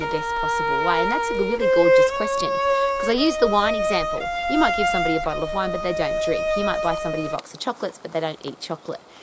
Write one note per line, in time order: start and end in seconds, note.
0.00 1.58 A#4
1.59 2.09 C5
2.09 3.14 C#5
3.17 4.20 D#5
4.20 5.25 F5
5.29 7.36 D#5